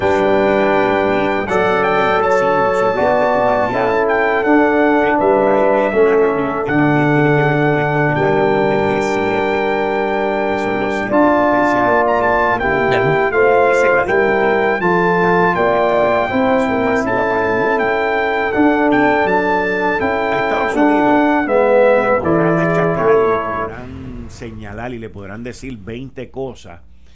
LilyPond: <<
  \new Staff \with { instrumentName = "trumpet" } { \time 4/4 \tempo 4 = 81 g''2 fis''8 g''8 a''4~ | a''4. g''8 fis''4 e''4~ | e''4 fis''2 g''4~ | g''2. a''4~ |
a''16 ais''16 a''8 g''4 f''4 g''4 | a''4 g''2 a''4 | g''4 fis''8 g''8 a''4 g''4 | fis''4 e''4 d''4 cis''4 | }
  \new Staff \with { instrumentName = "horn" } { \time 4/4 b'2 d''4 cis''4 | d''4 a'2 b'4 | a'2. ais'4~ | ais'2. d''4~ |
d''4 g'4 c''4 ais'4 | a'4 d''4 c''8 ais'8 a'4~ | a'1~ | a'4 b'4 a'8 gis'8 a'4 | }
  \new Staff \with { instrumentName = "trombone" } { \time 4/4 d'2 a'2 | fis'4 e'4 d'2 | cis'4 d'2.~ | d'2. f'4~ |
f'4 e'4 f'4 e'4 | f'2 e'2~ | e'4 d'2 e'4 | d'4 b4 e'2 | }
  \new Staff \with { instrumentName = "tuba" } { \time 4/4 g2 fis2 | b4 cis'4 d'4 g4 | a4 d2 g4~ | g2. d'4 |
ais2 a4 g4 | f4 ais4 c'4 cis'4~ | cis'4 d'4 fis4 cis'4 | d'4 gis4 e4 a4 | }
>>